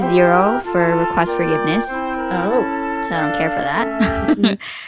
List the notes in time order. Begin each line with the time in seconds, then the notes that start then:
0.00 E4 G4 C5 G5
0.31 A#4
0.62 F4 A4 A5
1.24 A#3 D5 G5
1.87 C4 E4 C5
2.17 A#4
2.47 C#4 A4 A5
3.09 D4 F5
3.72 A3 C#4 E5
4.03 G4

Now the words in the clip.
zero for request forgiveness, Oh, so I don't care for that. Mhm.